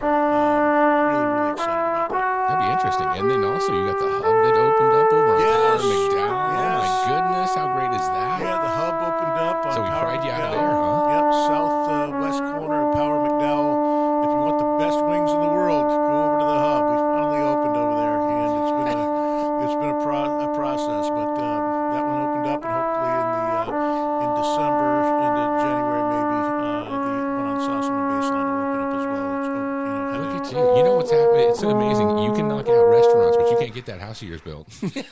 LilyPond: \new Staff \with { instrumentName = "trombone" } { \time 4/4 \tempo 4 = 57 d'4. e'8 fis'4 g'4 | a'4. g'8 fis'2 | e'2 d'4. cis'8 | d'1~ |
d'1~ | d'4. e'4 d'4.~ | d'4. cis'2~ cis'8~ | cis'4 b8 ais8 gis4 ais4 | }